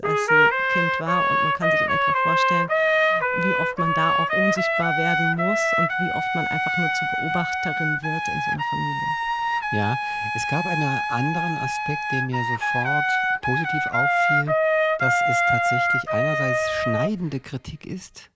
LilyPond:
\new Staff \with { instrumentName = "trumpet" } { \time 4/4 \tempo 4 = 112 gis'8 ais'8 c''4 cis''4 dis''8 cis''8 | c''4 dis''4 b'4 cis''4 | dis''8 e''8 fis''4 e''4 fis''4~ | fis''2. gis''4 |
ais''2 gis''2~ | gis''2. ais''8 gis''8 | fis''4 gis''8 fis''8 f''4 dis''4 | f''2 dis''2 | }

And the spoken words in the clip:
als sie Kind war. Und man kann sich in etwa vorstellen, wie oft man da auch unsichtbar werden muss und wie oft man einfach nur zur Beobachterin wird in so einer Familie. Ja, es gab einen anderen Aspekt, der mir sofort positiv auffiel dass es tatsächlich einerseits schneidende Kritik ist